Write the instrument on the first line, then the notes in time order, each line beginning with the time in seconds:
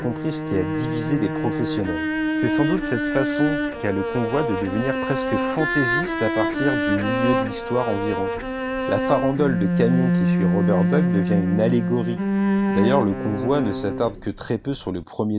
cello
0.00 D#3
1.84 D#4
2.78 D4
3.72 A#3
4.65 C4
5.58 F4
6.06 E4
6.53 D4
7.01 C4
7.46 A#3
8.41 C4
9.37 F3
12.17 G3
13.10 C3